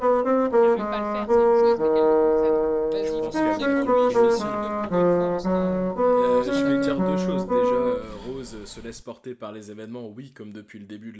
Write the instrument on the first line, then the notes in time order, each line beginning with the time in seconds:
bassoon
0.00 B3
0.24 C4
0.51 A#3
0.77 G#3
1.27 A#3
1.77 D#3
3.33 D#4
3.60 C#4
3.85 B3
4.13 A#3
4.37 G#3
4.89 F3
5.43 F#3
5.95 B3
6.45 C#4
6.97 F#3
7.47 B3